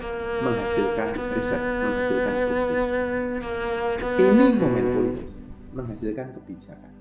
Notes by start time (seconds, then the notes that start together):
0.00 A#3
1.16 B3
3.42 A#3
4.01 B3
4.57 B2